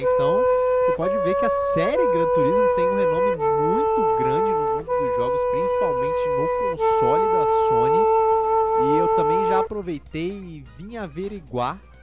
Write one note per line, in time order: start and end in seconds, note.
0.00 0.97 B4
0.98 1.93 C#5
1.93 3.36 B4
3.36 4.81 A4
4.87 6.76 B4
6.76 9.66 A4